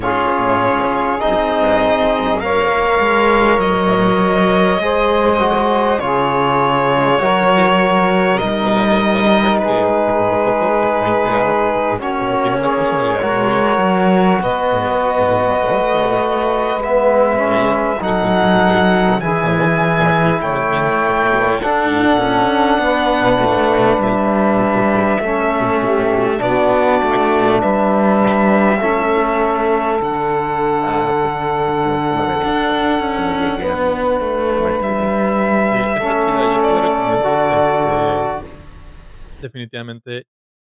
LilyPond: <<
  \new Staff \with { instrumentName = "violin" } { \time 4/4 \tempo 4 = 50 cis''4 dis''4 f''4 dis''4~ | dis''4 cis''2 dis''4 | b'2 cis''2 | dis''2 e''4 fis''4 |
gis''4 g''4 fis''2 | e''2 d''4 e''4~ | e''4 fis''2.~ | fis''4 e''4. d''4. | }
  \new Staff \with { instrumentName = "saxophone" } { \time 4/4 gis'2 cis''2 | c''4 gis'4 ais'2 | gis'2 fis'8 gis'8 ais'4 | b'2. a'4 |
gis'4 cis''4 a'4 b'4~ | b'4 a'8 g'8 fis'4 b'4 | a'1 | b'2 a'2 | }
  \new Staff \with { instrumentName = "trombone" } { \time 4/4 f'4 dis'4 ais'2 | gis'8 fis'8 f'4 fis'4 dis'4~ | dis'2 cis'4 fis'4~ | fis'2 b8 cis'8 dis'4 |
e'2 d'2~ | d'4 cis'4 d'2 | cis'4 d'2.~ | d'2 cis'4 fis'4 | }
  \new Staff \with { instrumentName = "cello" } { \time 4/4 cis'4 c'4 ais8 gis8 fis4 | gis4 cis4 fis4 g4 | gis2 ais4 gis8 fis8 | b4 a4 gis4 fis4 |
e4 a4 d'8 cis'8 b8 a8 | g4 a4 b8 a8 g4 | a4 d2 d'8 cis'8 | b8 a8 g4 a4 d4 | }
>>